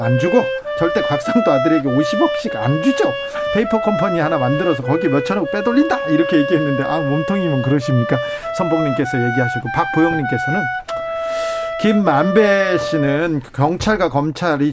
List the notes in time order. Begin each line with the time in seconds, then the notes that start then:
0.00 C5
0.64 D5
1.22 E5
1.84 D5
2.44 C#5
3.32 D5
3.62 E5
4.20 C#5
4.82 B4
5.41 C#5
7.80 D5
8.41 E5
9.02 F#5
9.64 G5
10.21 F#5
10.87 E5
12.02 D5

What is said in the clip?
안 주고 절대 곽상도 아들에게 50억씩 안 주죠. 페이퍼 컴퍼니 하나 만들어서 거기 몇천억 빼돌린다 이렇게 얘기했는데 아 몸통이면 그러십니까? 선봉님께서 얘기하셨고 박보영님께서는 김만배 씨는 경찰과 검찰이